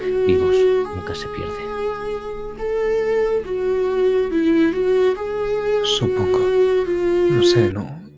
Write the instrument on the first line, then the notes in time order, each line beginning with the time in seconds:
viola
0.00 F#4
0.85 G#4
2.58 A4
3.45 F#4
4.31 E4
4.72 F#4
5.15 G#4
6.00 F#4
6.85 F4